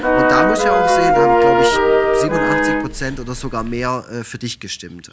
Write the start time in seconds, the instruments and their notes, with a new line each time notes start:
0.00 bassoon B3, clarinet D#4, oboe F#4, flute D#5
0.56 bassoon G#3, clarinet G#4, oboe B4, flute F5
0.85 clarinet F#4
1.12 bassoon A#3, clarinet F4, oboe A#4
1.70 bassoon D#3, clarinet G4, flute D#5
2.27 bassoon G#3, clarinet D#4, oboe G#4, flute B4